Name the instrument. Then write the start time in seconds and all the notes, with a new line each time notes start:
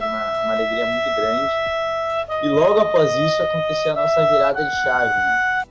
clarinet
0.00 E5
2.27 D#5
3.95 E5
4.53 F#5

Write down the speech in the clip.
uma, uma alegria muito grande. E logo após isso aconteceu a nossa virada de chave, né?